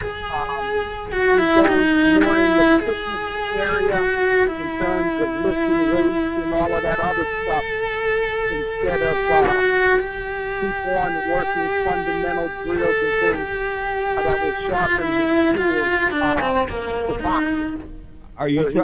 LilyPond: \new Staff \with { instrumentName = "cello" } { \time 4/4 \tempo 4 = 108 gis'2 fis'8 e'8 dis'4 | e'4 gis'2 fis'4 | e'1 | a'1 |
g'4 fis'4 g'2~ | g'2. a'4 | g'2~ g'8 f'8 e'4 | f'4 d'8 c'8 ais4 dis'4 | }